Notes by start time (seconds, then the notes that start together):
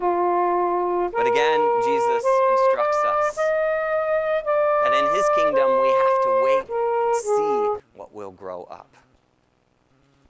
0.00 F4
1.12 A#4
2.22 C5
2.76 D5
3.36 D#5
4.44 D5
5.51 C5
6.68 A#4
7.21 G#4